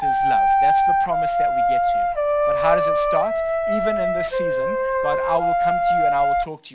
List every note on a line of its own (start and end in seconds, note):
0.00 1.07 G5
1.09 2.15 F5
2.15 3.22 D5
3.22 4.29 E5
4.31 5.38 C5
5.38 6.45 F5